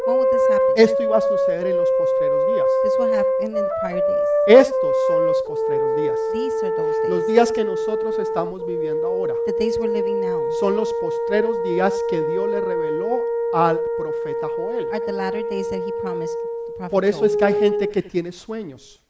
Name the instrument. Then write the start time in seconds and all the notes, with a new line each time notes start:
horn
0.00 C5
0.79 C#5
1.59 C5
3.52 D5
3.70 E5
3.91 D5
4.69 C5
5.45 A4
8.58 A#4
17.15 G#4